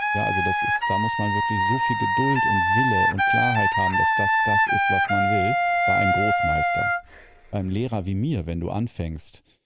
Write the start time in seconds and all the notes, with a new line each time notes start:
0.00 G#5
0.80 A#5
2.35 A5
3.17 G5
3.55 A5
3.72 A#5
3.92 A5
4.68 G5
5.08 F5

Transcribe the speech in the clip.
Ja, also das ist, da muss man wirklich so viel Geduld und Wille und Klarheit haben, dass das das ist, was man will, bei einem Großmeister beim Lehrer wie mir, wenn du anfängst,